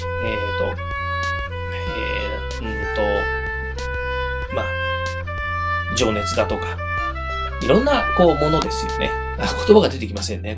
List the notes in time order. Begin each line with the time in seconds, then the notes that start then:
0.00 B4
0.76 C#5
1.50 B4
2.62 A4
3.76 B4
4.48 C5
5.26 D5
6.01 E5
6.37 A4
6.77 D5
7.14 E5
7.50 C#5
7.88 D5
8.27 E5
8.65 A4
9.38 B4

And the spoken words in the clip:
えっ、ー、と、えー、うんと、まあ、情熱だとか、いろんな、こう、ものですよね。言葉が出てきませんね。